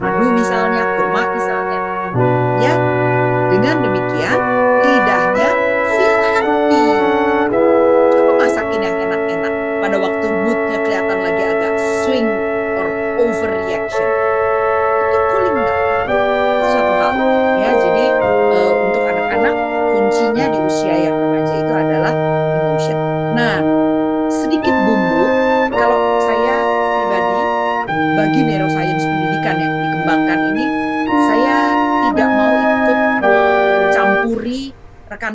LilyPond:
<<
  \new Staff \with { instrumentName = "trumpet" } { \time 4/4 \tempo 4 = 56 cis''2 b'2 | d''4 e''4 fis''4 e''4~ | e''1~ | e''2~ e''8 f''8 g''4~ |
g''4 f''2 g''4~ | g''2. a''4 | ais''2 g''2~ | g''8 gis''8 ais''4 gis''4 g''4 | }
  \new Staff \with { instrumentName = "horn" } { \time 4/4 ais'2 fis'2 | b'4. a'4. gis'4 | a'1~ | a'4 cis''2 d''4 |
c''2 ais'2~ | ais'2. c''4 | d''2 ais'2~ | ais'2 dis''4 d''4 | }
  \new Staff \with { instrumentName = "trombone" } { \time 4/4 fis'2 d'2 | fis'4 e'4 d'8 cis'8 b4 | cis'1~ | cis'4 a'2 g'8 f'8 |
dis'2 d'4 dis'4~ | dis'1 | f'2 dis'2~ | dis'4 f'4 dis'4 g'4 | }
  \new Staff \with { instrumentName = "tuba" } { \time 4/4 fis2 b,2 | b4 cis'4 d'4 e'4 | a1~ | a2. b4 |
c'8 ais8 gis4 ais4 dis4~ | dis2 dis'4 c'4 | ais2 dis2 | dis'4 d'4 c'4 ais4 | }
>>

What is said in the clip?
madu misalnya, kurma misalnya. Ya. Dengan demikian lidahnya feel happy. Coba masakin yang enak-enak. Pada waktu moodnya kelihatan lagi agak swing or overreaction. Itu cooling down. Itu satu hal. Ya, jadi uh, untuk anak-anak kuncinya di usia yang remaja itu adalah emotion. Nah, sedikit bumbu kalau saya pribadi bagi neuroscience pendidikan yang dikembangkan ini saya tidak mau ikut mencampuri rekan